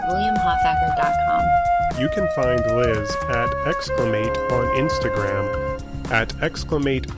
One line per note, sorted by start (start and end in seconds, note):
0.00 0.95 F#5
0.95 1.92 F5
1.93 2.88 D#5
2.88 3.84 C#5
3.87 5.81 C5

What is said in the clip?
williamhoffacker.com. You can find Liz at exclamate on Instagram, at exclamate